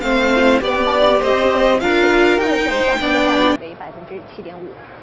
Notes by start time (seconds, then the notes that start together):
0.00 A3 C4 C5 F5
0.60 B3 G4 D5
1.19 C4 C5 D#5
1.80 D4 F4 A#4 F5
2.38 D#4 G5
2.68 C5
3.00 B3 D4 D5